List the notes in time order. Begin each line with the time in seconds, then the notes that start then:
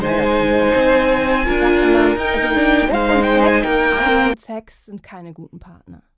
0.00 G#3 D#4 C5 G#5
0.74 C4
1.45 D4 F4 A#4
2.16 D#4 G5
2.54 D4
2.87 G#3 D#4 C5
2.93 F5
3.22 G5
3.45 G#5
3.62 A#3 A#4 G5
3.98 C4